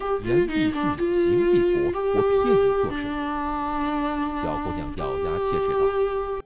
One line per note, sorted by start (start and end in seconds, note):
0.00 0.22 G4
0.24 0.48 F4
0.48 0.72 D#4
0.73 0.97 D4
0.98 1.93 F4
1.93 2.89 G4
2.89 4.95 D4
4.98 6.40 G4